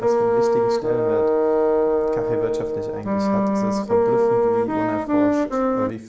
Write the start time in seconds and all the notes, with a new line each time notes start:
0.00 A#3
0.81 D#3
3.04 G3
3.88 A#3
4.66 D#4
5.07 D4
5.50 C4